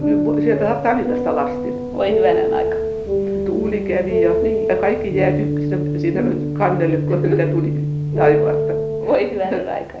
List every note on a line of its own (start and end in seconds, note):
0.00 0.50 D4
0.50 1.01 C#4
1.04 2.06 B3
2.08 3.06 A3
3.06 4.08 G3
4.09 5.09 A3
5.09 8.14 D3
8.14 9.15 A3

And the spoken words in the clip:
sieltä Tallinnasta lastin. Voi hyvänen aika. Tuuli kävi ja, niin. ja kaikki jääty siinä, siinä mm. kannelle, kun mitä tuli taivaasta. Voi hyvänen aika.